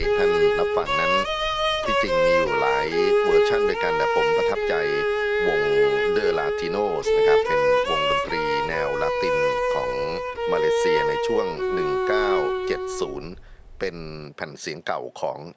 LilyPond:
\new Staff \with { instrumentName = "violin" } { \time 4/4 \tempo 4 = 145 gis'2 cis''4 dis''4~ | dis''8 cis''8 c''4 ais'4 gis'4~ | gis'4 ais'2 gis'4~ | gis'1~ |
gis'4 a'4 b'4 cis''4 | ais'4 b'2.~ | b'4 ais'2. | fis'1 | }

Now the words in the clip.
ท่านรับฟังนั้นที่จริงมีอยู่หลายเวอร์ชั่นด้วยกัน แต่ผมประทับใจวง เดอ l ลาติโนสนะครับ เป็น วงดนตรีแนวลาตินของมาเลเซียในช่วง 1970 เป็น แผ่นเสียงเก่าของ